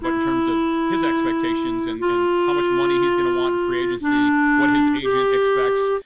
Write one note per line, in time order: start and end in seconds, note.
0.01 1.98 E4
1.98 3.98 F4
4.00 5.00 D4
5.01 6.01 G4